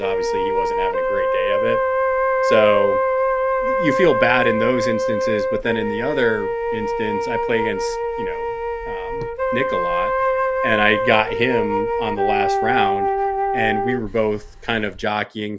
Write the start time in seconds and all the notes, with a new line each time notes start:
0.00 A#4
0.92 C5
5.63 A#4
9.37 C5
11.25 A#4
12.16 G4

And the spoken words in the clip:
obviously he wasn't having a great day of it. So you feel bad in those instances. But then in the other instance, I play against, you know, um, Nick a lot. And I got him on the last round and we were both kind of jockeying